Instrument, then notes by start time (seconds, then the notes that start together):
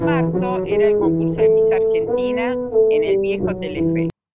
tuba
0.00 E3
0.33 F#3
0.70 G#3
1.01 E3
1.37 A3
2.07 B3
2.71 A3
3.05 G3
3.41 F#3
3.75 E3